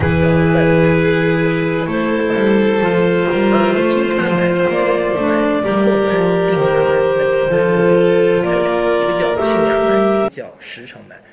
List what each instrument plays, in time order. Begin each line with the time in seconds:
0.00 double bass E3, clarinet E4 B4, violin G#4
1.87 double bass A3, violin A4, clarinet C5
2.34 double bass G3
2.80 double bass F3, clarinet F4
3.29 double bass G3, violin A#4
3.73 double bass A3, violin C5
4.19 double bass F3
4.69 double bass A#3, clarinet D5
5.16 double bass A3, clarinet D4
5.63 double bass G3, clarinet G4, violin A#4
6.11 double bass F3
6.55 double bass D#3, clarinet C5
7.49 double bass F3, clarinet F4, violin A4
8.43 double bass A#3, violin A#4, clarinet D5
9.36 double bass A3, clarinet G4 E5
9.85 double bass G3